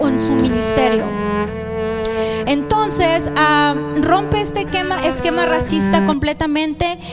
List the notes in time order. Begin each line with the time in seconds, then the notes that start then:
0.01 A2
0.49 A3
1.00 G#3
1.48 A3
2.47 D3
4.69 D4
4.92 C4
5.16 B3
5.68 G3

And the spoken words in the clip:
en su ministerio. Entonces, ah, rompe este esquema, esquema racista completamente.